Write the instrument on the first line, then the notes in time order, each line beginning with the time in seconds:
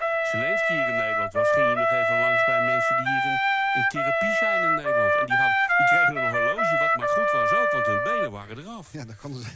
trumpet
0.00 E5
1.34 D5
1.75 E5
3.05 G5
3.94 E5
4.84 D5
5.29 G5
5.68 F5
6.15 E5
6.33 D5
6.57 E5
7.01 D5